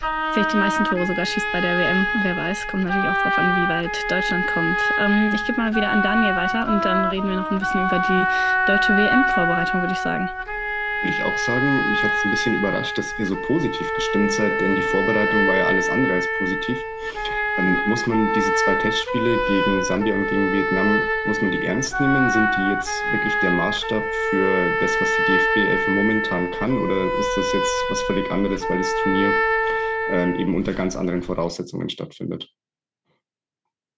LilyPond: \new Staff \with { instrumentName = "oboe" } { \time 4/4 \tempo 4 = 63 dis'4 gis'2 g'4 | gis'2 fis'4 e'8 dis'8 | fis'2. gis'4~ | gis'2 a'2~ |
a'2 gis'4 a'4 | b'4 a'2 fis'4 | gis'4 a'2. | b'2 a'2 | }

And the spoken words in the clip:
vielleicht die meisten Tore sogar schießt bei der WM. Wer weiß, kommt natürlich auch darauf an, wie weit Deutschland kommt. Ähm, ich gebe mal wieder an Daniel weiter und dann reden wir noch ein bisschen über die deutsche WM-Vorbereitung, würde ich sagen würde ich auch sagen. Mich hat es ein bisschen überrascht, dass ihr so positiv gestimmt seid, denn die Vorbereitung war ja alles andere als positiv. Ähm, muss man diese zwei Testspiele gegen Sambia und gegen Vietnam, muss man die ernst nehmen? Sind die jetzt wirklich der Maßstab für das, was die DFB 11 momentan kann? Oder ist das jetzt was völlig anderes, weil das Turnier ähm, eben unter ganz anderen Voraussetzungen stattfindet?